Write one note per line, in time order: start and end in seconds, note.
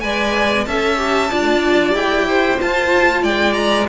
0.00 0.66 G#3
0.00 0.67 B4
0.00 0.67 D5
0.00 0.65 G#5
0.65 1.31 C#4
0.65 0.97 A4
0.65 1.30 E5
0.65 1.94 A5
0.97 1.29 G4
1.30 1.94 D4
1.30 1.95 F4
1.30 2.27 D5
1.94 2.58 E4
1.94 2.55 G4
1.94 2.59 G5
2.28 3.22 C5
2.55 3.84 F4
2.55 3.24 A5
2.62 3.23 F4
3.22 3.87 G#3
3.22 3.87 D5
3.22 3.53 G5
3.53 3.85 A#5